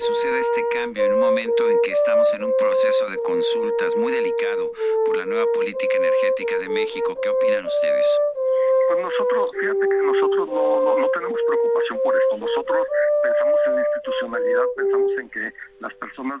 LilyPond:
\new Staff \with { instrumentName = "horn" } { \time 4/4 \tempo 4 = 126 ais'2 c''4 ais'4 | d''4 c''4. ais'4.~ | ais'2 a'4 ais'4 | c''4. ais'8 a'8 ais'8 c''4 |
d''4. c''4. b'4 | g'2 c''4. ais'8~ | ais'4 c''4 ais'8 c''8 d''4~ | d''4. c''8 b'4 g'4 | }